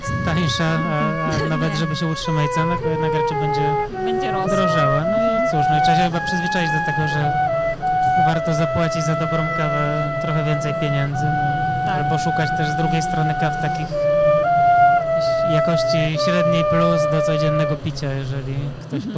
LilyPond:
\new Staff \with { instrumentName = "flute" } { \time 4/4 \tempo 4 = 108 cis''1 | b'4 ais'4 gis'4 fis'4 | dis''4 e''4 fis''4 gis''4~ | gis''4 fis''8 e''8 fis''4 e''4~ |
e''1 | fis''1~ | fis''4 d''4 f''4 e''4~ | e''4 d''2. | }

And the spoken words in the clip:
tańsza, a, a nawet Nie. żeby się utrzymać cena, to jednak raczej będzie będzie rosło. drożała. No i cóż, no i trzeba się chyba przyzwyczaić do tego, że warto zapłacić za dobrą kawę trochę więcej pieniędzy, no, Tak. albo szukać też z drugiej strony kaw takich jakości średniej plus do codziennego picia, jeżeli ktoś Mhm.